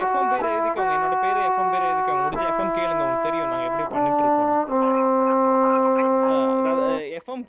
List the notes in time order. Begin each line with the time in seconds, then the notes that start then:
0.00 F#4
0.40 E4
0.77 F#4
2.34 E4
3.93 D4
4.67 C4